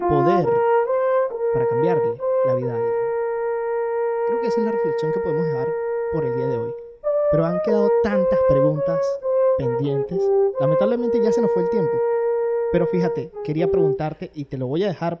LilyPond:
\new Staff \with { instrumentName = "horn" } { \time 4/4 \tempo 4 = 137 f'4 ais'4 c''4 ais'4~ | ais'4 c''4 ais'2~ | ais'1~ | ais'1 |
d''4 dis''8 ais'4 c''4. | cis''4 c''4 ais'8 gis'8 g'4 | c''4 ais'2.~ | ais'2~ ais'8 gis'8 g'4 | }